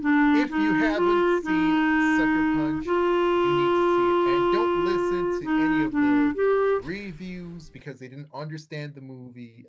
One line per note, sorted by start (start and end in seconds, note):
0.00 0.47 D4
0.48 0.94 D#4
0.95 1.41 F4
1.42 2.83 D#4
2.85 5.42 F4
5.42 5.89 D#4
5.89 6.34 D4
6.34 6.81 G4